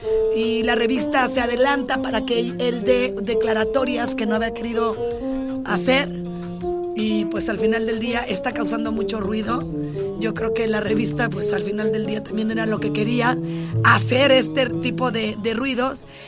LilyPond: \new Staff \with { instrumentName = "tuba" } { \time 4/4 \tempo 4 = 127 a2 d'8 c'8 b4 | c'4 f4 g4 a4 | d'8 c'8 ais4 a8 ais8 c'4 | f2 f'4 e'4 |
a4 b8 cis'8 d'4 g8 fis8 | e8 d8 g8 e8 a4 d4 | gis4 a8 cis'8 fis8 e8 d4 | e4 a,4 dis4 e4 | }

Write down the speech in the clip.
Y la revista se adelanta para que él dé declaratorias que no había querido hacer y pues al final del día está causando mucho ruido. Yo creo que la revista pues al final del día también era lo que quería, hacer este tipo de, de ruidos